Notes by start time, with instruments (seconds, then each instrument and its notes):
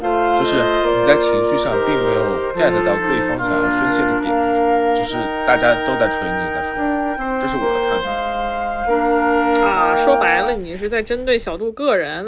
0.00 bassoon A3, clarinet F4, oboe C5, flute F5
0.43 flute D#5
0.82 bassoon A#3, flute D5
1.27 oboe A#4
1.68 bassoon D#3, clarinet G4, flute C5
2.54 bassoon F3, clarinet F4, oboe A4
2.97 clarinet D#4
3.37 bassoon A#2, clarinet D4, oboe F4, flute A#4
4.22 bassoon A#3, oboe A#4, flute F5
5.07 bassoon D#4, clarinet D#4, flute G5
6.76 bassoon D4
7.17 bassoon C4, oboe C5
7.60 bassoon A#3
8.03 bassoon G#3, flute F5
8.85 bassoon A#3, clarinet D4, oboe A#4
9.71 bassoon D#3, clarinet A#3, flute G5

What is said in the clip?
就是你在情绪上并没有 get 到对方想要宣泄的点是什么，只是大家都在锤，你也在锤而已。这是我的看法。啊，说白了，你是在针对小杜个人。